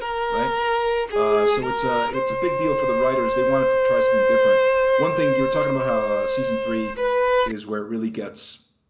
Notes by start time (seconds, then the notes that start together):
0.00 A#4
1.11 G#4
1.62 A#4
2.13 C5
6.96 B4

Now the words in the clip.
right? Uh, so it's a it's a big deal for the writers. They wanted to try something different. One thing you were talking about how uh, season three is where it really gets